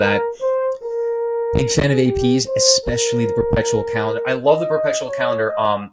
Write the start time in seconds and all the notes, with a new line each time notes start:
0.00 A#4
0.39 C5
0.81 A#4
1.85 G#4
2.04 G4
2.45 C5
2.83 A#4
4.45 D#5
5.06 C#5
5.46 D#5